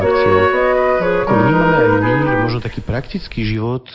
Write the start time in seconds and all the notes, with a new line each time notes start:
0.00 A#3 F#4 C#5
0.50 B3 D#5
0.76 B4
0.99 F3 G#4 C#5
1.26 G3 D#4 A#4
1.51 G#3 B4
1.75 A#3
2.00 B3 G#4
2.25 G4